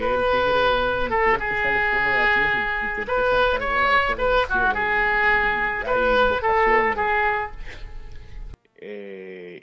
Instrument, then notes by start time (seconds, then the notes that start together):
oboe
0.00 B4
1.09 A4
1.39 G#4
3.07 B4
3.59 C#5
4.18 B4
4.49 F#4
4.74 G#4
5.86 B4
6.42 A4
6.95 G#4